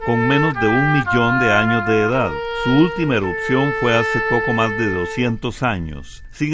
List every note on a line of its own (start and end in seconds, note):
0.00 0.54 A4
0.55 1.05 G4
1.05 2.12 F4
2.13 3.20 A#4
3.22 5.36 A4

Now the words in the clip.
con menos de un millón de años de edad. Su última erupción fue hace poco más de 200 años. Sin